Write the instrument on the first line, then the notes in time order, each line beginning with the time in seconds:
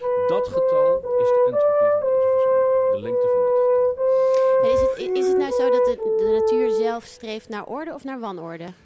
horn
0.00 B4
0.52 C5
1.03 B4
1.52 D5
2.01 C5
3.02 B4
3.97 C5
4.99 F#4
5.47 B4
5.98 A4